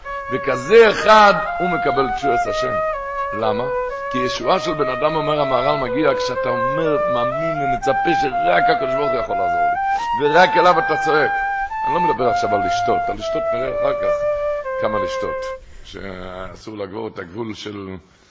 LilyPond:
\new Staff \with { instrumentName = "flute" } { \time 4/4 \tempo 4 = 123 cis''2 dis''4 f''4 | fis''8 f''8 dis''4 cis''4 b'4 | cis''4 dis''2 e''4 | b'4 c''4 d''4 e''8 f''8 |
g''4 f''4 e''4 f''4 | g''8 ais''8 a''4 g''2 | a''4 f''2 e''4 | d''2 c''2 | }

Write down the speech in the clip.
וכזה אחד, הוא מקבל תשועס השם. למה? כי ישועה של בן אדם, אומר המהר"ל, מגיע כשאתה אומר, מאמין ומצפה שרק הקדוש ברוך הוא יכול לעזור לי. ורק אליו אתה צועק. אני לא מדבר עכשיו על לשתות, על לשתות נראה אחר כך כמה לשתות, שאסור לגבור את הגבול של...